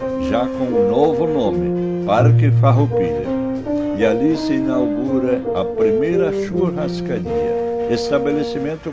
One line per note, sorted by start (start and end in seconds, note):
0.00 0.71 C4
0.71 1.43 A#3
1.44 2.17 F3
2.18 2.90 A#2
2.90 3.25 A#3
3.25 3.61 C4
3.65 4.00 D4
4.00 4.34 A#3
4.34 4.70 D#4
4.70 5.06 D4
5.07 5.43 C4
5.44 5.74 A#3
5.74 6.11 A3
6.11 6.47 G3
6.52 7.25 F3
7.25 8.69 A#3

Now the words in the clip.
já com um novo nome, Parque Farroupilha. E ali se inaugura a primeira churrascaria, estabelecimento